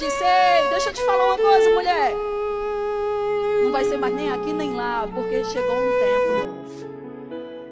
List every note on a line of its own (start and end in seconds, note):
0.00 0.92 C#5
0.96 1.37 B4
1.37 1.83 A4
1.90 5.10 G#4
5.10 5.55 A4
5.55 6.45 B4